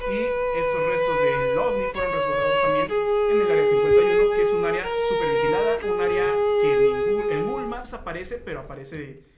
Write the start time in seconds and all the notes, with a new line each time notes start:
0.00 B4
1.94 C#5
2.88 G#4
4.82 A#4
5.81 G#4